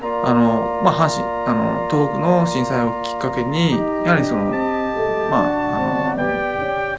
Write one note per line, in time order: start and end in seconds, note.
0.00 3.70 A#3
0.00 3.71 F4
0.00 3.69 D5
0.00 4.51 A#5
3.69 4.11 D#4
3.69 5.35 G4
3.69 5.32 D#5
4.13 4.52 D4
4.51 4.93 C4
4.51 6.16 A5
4.96 5.34 A3
5.32 5.76 D4
5.32 6.18 F#4
5.32 6.96 D5
5.77 6.16 C4
6.16 6.57 B3
6.16 6.97 G4
6.16 6.97 G5
6.58 6.97 C#4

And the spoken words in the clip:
あの、まあ、阪神あの東北の震災をきっかけにやはりそのまああの